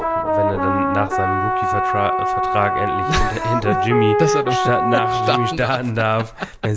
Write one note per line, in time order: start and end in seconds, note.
0.00 0.25 E4
0.25 0.53 D#4
0.56 1.10 C#4
1.10 3.34 F#4
3.35 3.63 E4
3.64 3.90 F#4
3.90 4.45 G#4
4.45 5.57 F#4